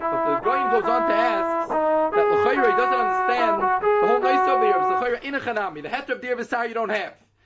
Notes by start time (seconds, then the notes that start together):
0.00 E4
0.43 F#4
0.83 E4
1.72 D#4
2.12 G#4
2.55 F#4
3.37 E4
3.60 F#4
3.81 G#4
4.21 F#4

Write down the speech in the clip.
But the Goin goes on to ask, that L'chayra doesn't understand the whole nice over here. L'chayra inachanami. The heter of Dir B'sar you don't have.